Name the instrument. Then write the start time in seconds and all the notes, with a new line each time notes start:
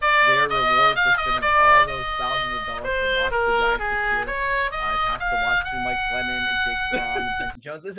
oboe
0.01 D5
0.49 D#5
0.95 F5
1.17 D#5
1.41 D5
1.86 D#5
2.83 C5
3.31 A#4
3.78 G#4
4.26 C#5
4.71 D#5
5.19 F5
5.64 F#5